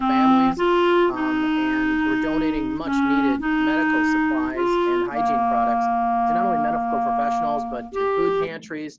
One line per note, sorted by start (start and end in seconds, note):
0.00 0.54 C4
0.56 1.12 F4
1.12 2.82 D#4
2.83 3.39 C#4
3.39 4.52 D#4
4.54 5.10 F4
5.10 7.92 A#3
7.92 8.48 G4